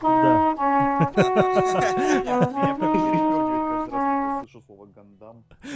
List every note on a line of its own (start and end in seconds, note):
0.02 0.55 D#4
0.55 1.10 C#4
1.14 2.23 F#4
2.23 2.51 B3
2.51 2.77 C#4
2.77 3.87 D#4
3.87 4.42 C#4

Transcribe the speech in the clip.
Да. Меня прям передергивает каждый раз, когда я слышу слово Гандам.